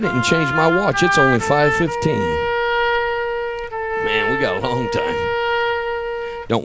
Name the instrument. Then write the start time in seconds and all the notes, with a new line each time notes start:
oboe
0.02 F4
0.92 G4
1.38 A4
1.86 A#4
3.70 A4
4.61 A#4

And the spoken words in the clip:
didn't change my watch. It's only 5:15. Man, we got a long time. Don't